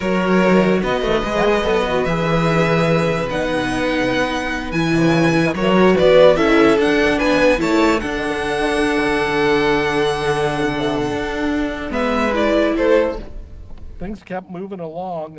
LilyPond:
<<
  \new Staff \with { instrumentName = "violin" } { \time 4/4 \tempo 4 = 146 cis''2 dis''2~ | dis''4 e''2. | fis''2.~ fis''8 gis''8~ | gis''4. cis''4 d''4 e''8~ |
e''8 fis''4 gis''4 a''4 fis''8~ | fis''1~ | fis''1~ | fis''4 e''4 d''4 c''4 | }
  \new Staff \with { instrumentName = "violin" } { \time 4/4 ais'2 b'2~ | b'1~ | b'1~ | b'4. ais'4 b'4 a'8~ |
a'4. b'4 cis''4 a'8~ | a'1~ | a'1~ | a'4 b'2 a'4 | }
  \new Staff \with { instrumentName = "viola" } { \time 4/4 fis'2. gis'4 | a'8 fis'8 gis'2. | dis'2.~ dis'8 e'8~ | e'4. fis'2 e'8~ |
e'8 d'2 e'4 d'8~ | d'1~ | d'1~ | d'4 b4 e'2 | }
  \new Staff \with { instrumentName = "cello" } { \time 4/4 fis2 b8 a8 gis4 | b4 e2. | b2.~ b8 e8~ | e4. fis4 b4 cis'8~ |
cis'8 d'4 b4 a4 d'8~ | d'2~ d'8 d4.~ | d2. d'4~ | d'4 gis2 a4 | }
>>